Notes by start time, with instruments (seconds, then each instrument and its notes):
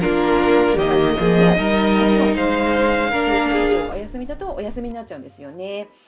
0.00 cello A#3, viola D4, violin F4 A#4
0.76 cello D#3, viola A#3, violin G4 D#5
1.19 cello F3, violin G#4
1.55 cello G3, viola D#4, violin A#4
2.34 cello G#3, violin C5 F5
3.10 cello A#3, viola D4, violin A#4
3.51 violin G#4